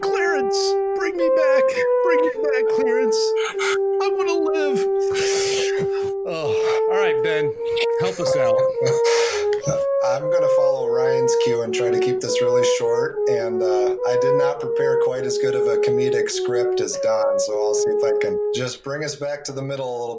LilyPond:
\new Staff \with { instrumentName = "horn" } { \time 4/4 \tempo 4 = 103 g'2 c''4 b'4 | a'2 g'2~ | g'2. a'4~ | a'4 ais'4 c''4 ais'4 |
gis'8 cis''4 c''4 ais'4. | fis'4 b'4 ais'8 gis'8 fis'4 | b'4 ais'4 gis'2 | fis'4 cis''4 gis'2 | }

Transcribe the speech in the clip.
Clarence, bring me back. Bring me back, Clarence. I want to live. Oh, all right, Ben, help us out. I'm going to follow Ryan's cue and try to keep this really short. And uh, I did not prepare quite as good of a comedic script as Don, so I'll see if I can just bring us back to the middle a little